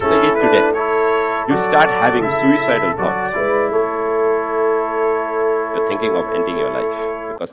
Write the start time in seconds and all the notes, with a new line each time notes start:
0.00 A3 C#4 E4 A4
0.35 D4 B4
0.73 E4 A4 C#5
1.49 F#3 F#4 D5
2.19 C#3 E4 E5
2.97 F#3 F#4 D5
3.33 G#3 E4 B4
3.70 A3 A4 C#5